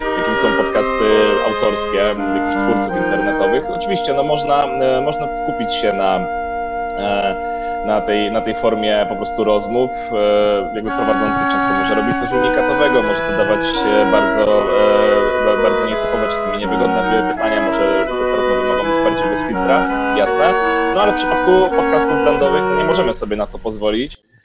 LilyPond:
<<
  \new Staff \with { instrumentName = "flute" } { \time 4/4 \tempo 4 = 83 dis''2. f''4 | g''4 f''2.~ | f''1~ | f''2. fis''4~ |
fis''2 gis''4 fis''8 e''8 | dis''2 e''4 fis''4 | e''4 dis''4 gis''4 fis''4~ | fis''2.~ fis''8 e''8 | }
  \new Staff \with { instrumentName = "oboe" } { \time 4/4 ais'4 c''2 ais'4~ | ais'1~ | ais'1~ | ais'2. cis''4~ |
cis''4 b'2 ais'4 | b'2. ais'4 | gis'8 ais'8 b'2 ais'8 b'8 | cis''4 b'4 cis''8 b'8 ais'4 | }
  \new Staff \with { instrumentName = "clarinet" } { \time 4/4 g'2 gis'4 d'4 | dis'4 d'2.~ | d'1~ | d'2. cis'4~ |
cis'4 dis'4 e'2 | fis'2 gis'4 cis'8 dis'8 | e'4 fis'4 e'8 dis'8 cis'4 | fis'8 e'8 dis'4 cis'4 fis'4 | }
  \new Staff \with { instrumentName = "bassoon" } { \time 4/4 dis'8 cis'8 c'8 ais8 gis4. g8 | f8 dis8 ais2.~ | ais1~ | ais1~ |
ais4 b4 e4 cis'4 | b4. ais8 gis4 fis4 | cis4 b,4 e4 fis8 gis8 | ais4 b4 ais4 fis4 | }
>>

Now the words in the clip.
jakim są podcasty autorskie, jakichś twórców internetowych, oczywiście no, można, e, można skupić się na e, na tej, na tej formie po prostu rozmów. E, jakby prowadzący często może robić coś unikatowego, może zadawać bardzo, e, bardzo nietypowe, czasami niewygodne pytania, może te, te rozmowy mogą być bardziej bez filtra, jasne. No ale w przypadku podcastów brandowych no nie możemy sobie na to pozwolić.